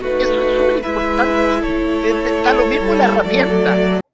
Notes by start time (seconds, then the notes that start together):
0.00 A3 D#4 F#4 B4
0.81 G#3 E4 B4 E5
1.60 A3 A4 C#5
2.80 G3
3.22 F#3 A3 D5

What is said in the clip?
eso es súper importante. Desde, da lo mismo la herramienta,